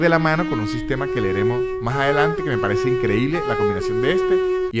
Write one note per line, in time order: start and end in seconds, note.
0.00 0.94 D#4
0.94 1.89 F#4
1.90 2.36 G#4
2.36 3.31 F#4
3.33 3.79 G#4
3.79 4.71 F#4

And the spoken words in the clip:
de la mano con un sistema que leeremos más adelante, que me parece increíble la combinación de este y